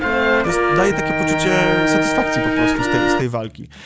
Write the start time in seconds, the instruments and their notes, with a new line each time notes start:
0.00 cello A3, horn C4, trumpet C5, oboe F5
0.43 cello A#3, horn F4, trumpet A#4, oboe D5
0.89 cello D#3, horn D#4, oboe G5
2.21 cello D#4
2.55 oboe G#5
2.77 cello D4, horn F4, oboe A#5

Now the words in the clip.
to jest, daje takie poczucie satysfakcji po prostu z, te, z tej walki.